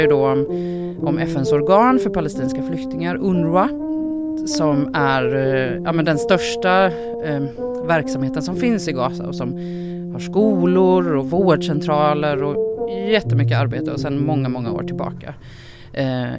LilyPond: \new Staff \with { instrumentName = "tuba" } { \time 4/4 \tempo 4 = 127 a4 f4 e4 a4 | g4 c'2 d'4 | dis'4. d'8 c'8 ais8 a8 g8 | f4 ais2. |
b4 c'4 f2~ | f2 c'2 | f2 g8 a8 ais4 | ais,4 dis8 cis8 c4 f4 | }